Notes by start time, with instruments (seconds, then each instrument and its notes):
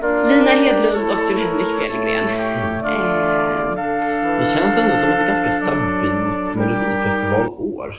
0.00 bassoon A#3, clarinet D4, oboe F4, flute D5
0.46 oboe G4
0.92 bassoon A3, clarinet E4, oboe A4, flute C#5
1.38 oboe A#4
1.88 bassoon A2, clarinet A3, oboe A4
2.37 oboe G4
2.81 bassoon D3, oboe F4, flute D5
3.75 clarinet D4, oboe A4, flute F5
4.21 bassoon E3
4.70 bassoon F3
5.60 bassoon F#3, flute D5
6.53 bassoon G3, oboe G4, flute A#4
7.05 clarinet D#4